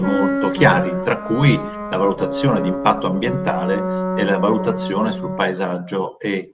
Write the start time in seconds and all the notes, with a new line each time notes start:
0.00 C#4
0.56 F#3
1.06 G#3
2.16 C#3
3.24 F#3